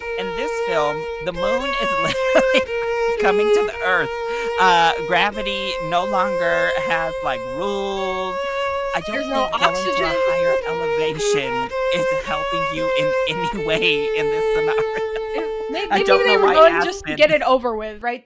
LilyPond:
\new Staff \with { instrumentName = "violin" } { \time 4/4 \tempo 4 = 113 ais'2~ ais'8 c''8 cis''4 | c''4 ais'4 gis'4 ais'4~ | ais'2 c''2~ | c''2. cis''4~ |
cis''4 dis''4 cis''4 c''4 | ais'4 gis'8 ais'8 c''4 cis''4 | c''4 ais'8 a'2~ a'8~ | a'2 g'2 | }